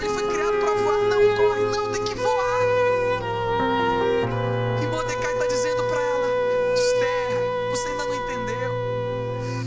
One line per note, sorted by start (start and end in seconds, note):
0.00 2.15 G#4
2.17 3.20 B4
3.20 4.28 A#4
4.31 9.63 B4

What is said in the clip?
Ele foi criado para voar. Não corre. Não, tem que voar. E Mordecai está dizendo para ela: Esther, você ainda não entendeu.